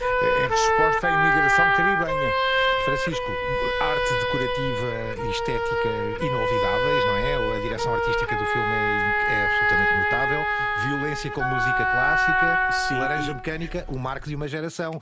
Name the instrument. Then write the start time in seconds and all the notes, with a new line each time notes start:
oboe
0.00 B4
0.49 A4
1.02 G4
2.06 C5
3.11 B4
5.16 A#4
6.19 B4
7.77 A#4
8.27 G#4
11.38 F#4